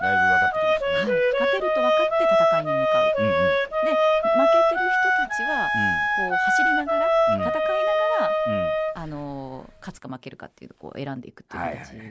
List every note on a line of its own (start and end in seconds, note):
0.00 0.52 F#5
0.52 0.78 D#5
0.80 1.06 C#5
1.06 1.33 B4
1.33 1.59 C#5
1.59 2.09 D#5
2.09 2.62 E5
2.63 3.14 D#5
3.14 3.67 C#5
3.70 4.21 D#5
4.21 4.74 E5
4.74 5.26 F#5
5.29 6.29 G#5
6.29 6.82 F#5
6.86 7.37 E5
7.37 8.95 D#5